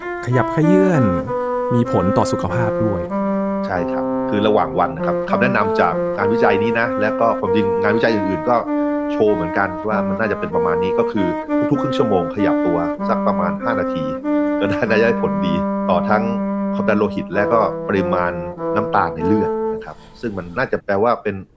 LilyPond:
\new Staff \with { instrumentName = "bassoon" } { \time 4/4 \tempo 4 = 97 f'8 e'8 d'8 c'8 b4 c'4 | f4 g4 c2 | f8 g8 a8 f8 ais4 c'4 | ais4 dis'4 d'4 dis'4 |
g8 gis8 ais4 dis'8 d'8 c'4 | d'4 g4 c'4 d'4 | g1 | e4 f4 e4 a4 | }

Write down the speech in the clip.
ขยับขยื่นมีผลต่อสุขภาพด้วยใช่ครับ คือระหว่างวันนะครับคำแนะนำจากการวิจัยนี้นะ และก็ความจริงงานวิจัยอื่นๆ ก็โชว์เหมือนกันว่ามันน่าจะเป็นประมาณนี้ก็คือ ทุกๆ ครึ่งชั่วโมงขยับตัวสักประมาณ 5 นาที ก็น่าจะได้ผลดีต่อทั้งความดันโลหิตและก็ปริมาณน้ำตาลในเลือดนะครับ ซึ่งมันน่าจะแปลว่าเป็น